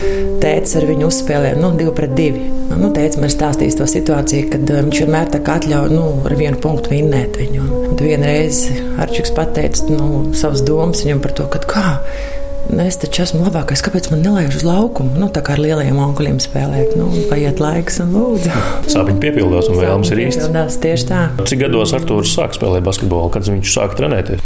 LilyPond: \new Staff \with { instrumentName = "tuba" } { \time 4/4 \tempo 4 = 86 g4 c'4 b4 c'4 | d'4 dis'2 d'4 | dis'8 cis'8 b8 ais8 gis4 b4~ | b4 ais4 dis'4 gis4 |
cis'1~ | cis'1 | a8 gis8 fis4 cis'4 d'4 | a4 b4 b,4 e4 | }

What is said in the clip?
tēvs ar viņu uzspēlēja nu, divu pret divu. Nu, tēvs man stāstīs to situāciju, kad uh, viņš vienmēr tā kā atļauj nu, ar vienu punktu vinnēt viņu. Un vienreiz Arčuks pateica nu, savas domas viņam par to, ka kā Es taču esmu labākais. Kāpēc man nelaiž uz laukumu? Nu, tā kā ar lielajiem onkuļiem spēlēt. Nu, paiet laiks un lūdzu. Sāpīgi piepildās un vēlams ir īsti. Tieši tā. Cik gados Artūrs sāk spēlēt basketbolu? Kad viņš sāk trenēties?